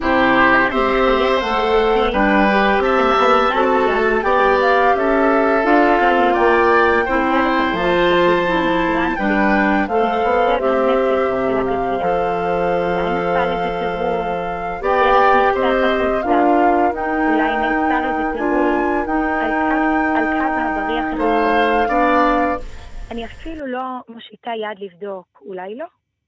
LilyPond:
<<
  \new Staff \with { instrumentName = "flute" } { \time 4/4 \tempo 4 = 85 c''4 e''4 fis''4 g''4 | a''2 g''8 f''8 e''4 | f''4 g''2 a''4~ | a''4 g''4 f''4 e''4~ |
e''8 f''2.~ f''8~ | f''4 g''4 dis''4 f''4 | g''2 gis''4 g''4~ | g''2 f''2 | }
  \new Staff \with { instrumentName = "oboe" } { \time 4/4 g'4 c''2 b'4 | e''4 a'4 d''4 a'4~ | a'4 d''4 c''2~ | c''4 b'4 c''2~ |
c''1~ | c''4 d''4 c''4 ais'4~ | ais'1~ | ais'2 c''4 d''4 | }
  \new Staff \with { instrumentName = "clarinet" } { \time 4/4 e'4 g'4 a'4 d'8 g'8~ | g'4 fis'4 g'2 | f'2 e'4 f'4 | e'4 d'4 a'4 g'4~ |
g'4 a'2.~ | a'4 g'2 f'4 | dis'2 f'4 dis'4~ | dis'2. d'4 | }
  \new Staff \with { instrumentName = "bassoon" } { \time 4/4 c4 c'4 a4 g4 | c'8 b8 c'8 a8 b4 cis'4 | d'8 c'8 ais4 c'4 f4~ | f4 g4 a8 b8 c'4 |
c4 f2.~ | f4 b4 c'4 d'4 | dis'2 d'4 dis'4~ | dis'2 a4 b4 | }
>>